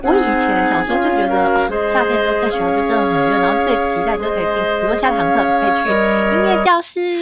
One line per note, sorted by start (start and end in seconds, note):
0.00 0.86 C4
0.00 0.86 D#4
0.00 1.28 G#4
0.00 0.83 F#5
0.86 1.68 C#4
0.86 1.27 F4
0.86 1.71 F5
1.27 1.68 F#4
1.27 1.70 A#4
1.68 2.51 G#3
1.68 5.85 G#4
1.68 2.52 C5
1.68 2.50 D#5
2.50 4.17 C#4
2.50 4.19 C#5
2.50 4.17 F5
4.17 5.00 G#3
4.17 5.02 C5
4.17 5.03 D#5
5.02 5.86 C#4
5.02 6.66 C#5
5.02 5.86 F5
5.86 6.66 G3
5.86 6.66 A#4
5.86 6.66 D#5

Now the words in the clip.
我以前小时候就觉得啊、哦，夏天的时候在学校就真的很热，然后最期待就是可以进，比如说下堂课可以去音乐教室，